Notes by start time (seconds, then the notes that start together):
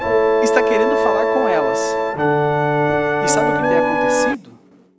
0.00 A3 E4 C#5 A5
2.15 D3 D4 A4 F#5
2.90 D4
3.25 C#4
3.59 B3 B4 G#5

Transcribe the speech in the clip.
está querendo falar com elas. E sabe o que tem acontecido?